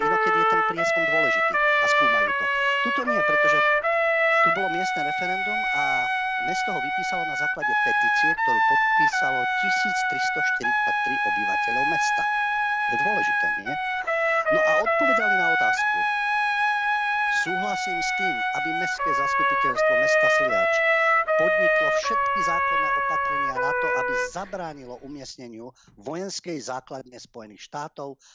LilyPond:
\new Staff \with { instrumentName = "trumpet" } { \time 4/4 \tempo 4 = 79 a'4 e''4 d''4 cis''4 | d''4 e''4 fis''2~ | fis''2 gis''4 a''4 | fis''2 gis''2~ |
gis''2 fis''8 e''8 dis''8 e''8 | fis''8. gis''2~ gis''16 fis''4~ | fis''4 cis''4 dis''4 e''4 | dis''4 cis''2 b'4 | }